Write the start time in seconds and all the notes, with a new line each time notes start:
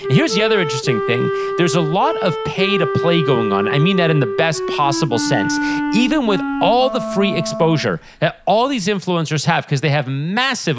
0.00 G4
0.27 A4
0.83 G4
1.99 A4
2.55 G4
4.51 F#4
4.80 E4
5.08 D4
6.21 C#4
6.76 A3